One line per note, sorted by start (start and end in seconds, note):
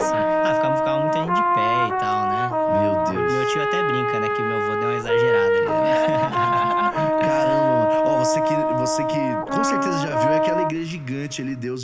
0.00 1.26 D#4
1.26 1.89 F4
1.89 2.51 F#4
2.51 3.14 D#4
3.14 5.04 G#4
5.07 5.68 A#4
5.68 6.31 D#4
6.31 6.93 F4
6.93 9.46 D#4
9.47 10.10 C#4
10.11 10.74 D#4